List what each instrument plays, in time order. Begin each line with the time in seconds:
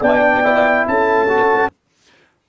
0.00 tuba B3, trombone D4, horn D5, trumpet G5
0.42 trombone E4
0.87 tuba C#4, horn A4, trumpet A5
1.28 trombone F#4